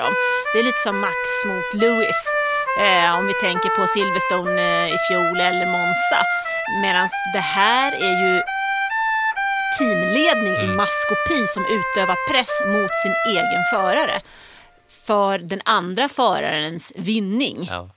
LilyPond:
\new Staff \with { instrumentName = "trumpet" } { \time 4/4 \tempo 4 = 135 b'4 d''4 b'2 | e''4 d''4 c''4 b'4 | a'4 c''4 d''4 e''4 | f''2~ f''8 e''8 a''4 |
g''2 f''4 g''4 | a''4 g''4 dis''2 | d''2 c''2 | d''4 e''4 f''4 d''4 | }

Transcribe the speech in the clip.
om. Det är lite som Max mot Lewis eh, om vi tänker på Silverstone eh, i fjol eller Monza. Medan det här är ju teamledning mm. i maskopi som utövar press mot sin egen förare för den andra förarens vinning ja.